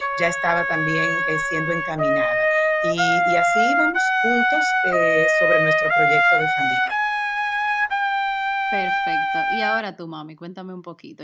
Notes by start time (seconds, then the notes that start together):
0.00 C#5
1.98 D#5
2.97 F5
3.93 F#5
4.92 D#5
5.90 F5
6.39 F#5
6.89 G#5
7.90 G5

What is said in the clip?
ya estaba también eh, siendo encaminada. Y, y así íbamos juntos eh, sobre nuestro proyecto de familia. Perfecto. Y ahora tú, mami, cuéntame un poquito.